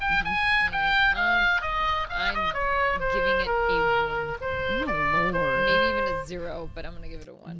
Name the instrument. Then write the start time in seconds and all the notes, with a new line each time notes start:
oboe
0.00 G5
0.24 G#5
0.72 G5
1.15 F5
1.61 D#5
2.09 F5
2.33 D#5
2.53 C#5
2.99 C5
3.45 A#4
4.41 C5
4.86 D5
5.32 C5